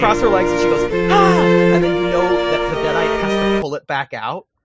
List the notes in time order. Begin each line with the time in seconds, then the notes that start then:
0.00 A#2 D4 F4 A#4
0.89 F3 F4 A4 C5
1.81 A#3 A#4 D5
2.72 A3 G4 D#5
3.21 G3